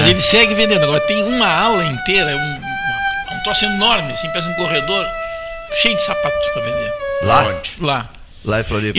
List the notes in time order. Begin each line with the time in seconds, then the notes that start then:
0.00 D5
1.28 E5
1.92 F#5
2.61 G5
3.25 F#5
3.91 E5
5.69 D5
6.99 C#5